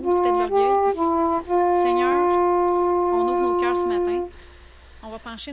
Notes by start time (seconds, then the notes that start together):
0.00 F4
0.47 G4
0.93 E4
1.44 F4